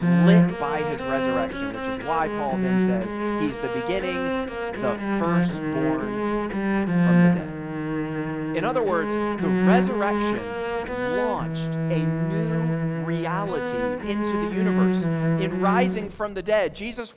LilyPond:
\new Staff \with { instrumentName = "cello" } { \time 4/4 \tempo 4 = 120 f4 ais4 c'4 cis'8 c'8 | ais8 gis8 fis4 gis4 ais4 | c'4 ais8 gis8 g8 f8 dis4 | gis4 g8. f4 dis4~ dis16~ |
dis4.~ dis16 gis4 fis4 gis16~ | gis8. ais4 b4 e4~ e16~ | e2. b4 | gis4 fis4 e4 fis4 | }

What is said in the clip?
lit by his resurrection, which is why Paul then says he's the beginning, the firstborn from the dead. In other words, the resurrection launched a new reality into the universe. In rising from the dead, Jesus